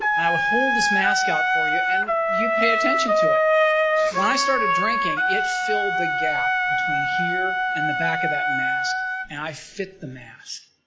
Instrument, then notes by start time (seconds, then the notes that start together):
trumpet
0.00 G#5
1.02 F#5
2.06 E5
3.07 D#5
4.13 C#5
5.16 F#5